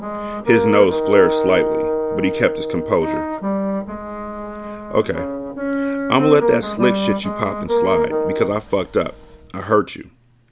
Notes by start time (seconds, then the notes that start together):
0.00 G#3
0.45 A#3
0.88 D#3
3.00 D#4
3.41 G3
3.87 G#3
5.11 C#3
5.55 C#4
6.17 C4
6.39 A#3
6.61 G#3
6.77 G3
7.23 G#3
7.68 A#3
8.08 D#3